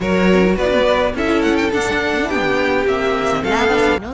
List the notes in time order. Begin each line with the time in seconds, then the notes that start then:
0.00 F#3 F#4 A#4 C#5
0.55 B3 B4 D5
1.14 C#4 E4 A4 E5
1.42 F#5
1.56 G5
1.72 D4 F#5
2.27 B3 G4 G5
2.85 A#3 C4 E5
3.42 A3 A4 F5
3.69 B3 D4